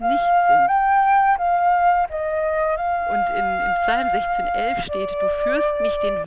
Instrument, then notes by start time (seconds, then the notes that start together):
flute
0.00 F5
0.67 G5
1.37 F5
2.10 D#5
2.77 F5
4.88 D5